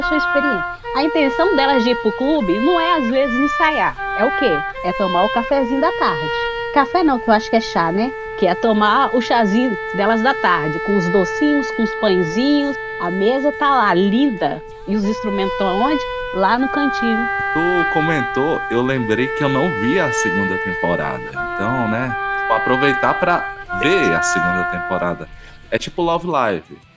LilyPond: \new Staff \with { instrumentName = "oboe" } { \time 4/4 \tempo 4 = 76 f'4 ais'2 c''4 | d''4 g'4 c''4 ais'4~ | ais'4 a'2.~ | a'1~ |
a'2. b'4~ | b'4 g'2. | a'2. f'4 | g'2 f'2 | }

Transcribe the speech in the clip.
a sua experiência. A intenção delas de ir pro clube não é às vezes ensaiar. É o quê? É tomar o cafezinho da tarde. Café não, que eu acho que é chá, né? Que é tomar o chazinho delas da tarde, com os docinhos, com os pãezinhos. A mesa tá lá, linda. E os instrumentos estão aonde? Lá no cantinho. Tu comentou, eu lembrei que eu não vi a segunda temporada. Então, né? Aproveitar pra ver a segunda temporada. É tipo Love Live.